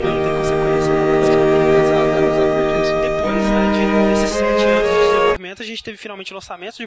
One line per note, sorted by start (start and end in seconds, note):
0.00 3.23 D#3
0.00 3.21 A#3
0.00 3.22 G4
0.00 5.36 D#5
3.23 4.29 G3
3.23 4.30 D#4
3.23 4.31 A#4
4.29 4.81 G#3
4.29 5.36 G#4
4.29 4.83 C5
4.81 5.34 A#3
4.81 5.36 C#5